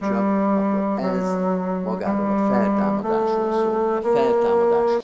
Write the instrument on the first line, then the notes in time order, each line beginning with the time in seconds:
bassoon
0.00 G3
1.00 F#3
2.04 G3
3.02 A3
4.02 A#3